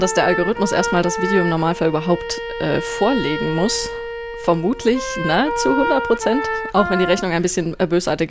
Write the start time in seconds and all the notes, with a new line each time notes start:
0.00 A4
0.54 A#4
1.02 A4
1.57 A#4
4.93 C5
5.44 A#4
6.20 A4
6.75 F4